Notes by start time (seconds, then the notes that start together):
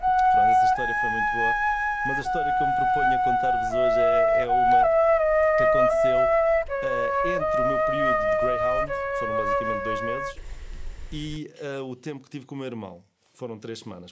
0.00 F#5
0.74 G#5
2.22 F#5
3.70 E5
4.46 F#5
4.83 E5
5.18 D#5
5.89 E5
6.68 C#5
7.38 D#5
8.87 C#5